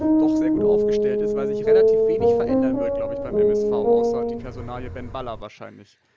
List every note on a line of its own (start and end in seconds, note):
0.00 0.55 D#4
0.56 1.64 G#3
1.64 2.19 A3
2.19 2.47 A#3
2.48 2.73 C4
2.73 3.28 C#4
3.32 3.83 G#3
3.83 4.38 A#3